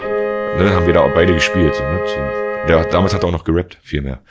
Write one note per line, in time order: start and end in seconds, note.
0.00 3.25 G#3
0.00 3.25 G#4
0.00 3.25 C5
0.00 3.25 D#5